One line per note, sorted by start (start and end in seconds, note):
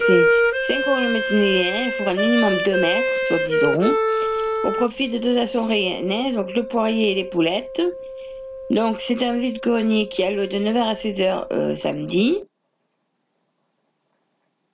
0.00 0.52 A#4
0.52 2.14 C5
2.16 2.70 D5
2.71 3.49 C5
3.49 3.76 A#4
3.80 4.87 A4
4.87 12.42 C5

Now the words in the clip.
c'est 5 euros le mètre. Il faudra un minimum 2 mètres sur 10 euros. Au profit de deux actions rayonnaises, donc le poirier et les poulettes. Donc c'est un vide-grenier qui a lieu de 9h à 16h euh, samedi.